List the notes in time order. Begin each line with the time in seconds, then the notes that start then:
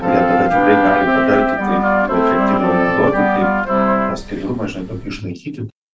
0.00 F3 C4 A4 F5
0.49 B3 D4 G4
1.03 C4 E5
1.56 G3 B3 D5
1.81 F4
2.07 A3 C4 E4 C5
2.37 G3
2.58 F3 A4 D5
3.11 G3 B3 G4
3.40 F4
3.65 C3 G3 E4 C5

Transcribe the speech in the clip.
kurie tada tikrai gali patarti, kaip efektyviau naudoti, kaip tą skaidrumą, žinai, tokį išlaikyti.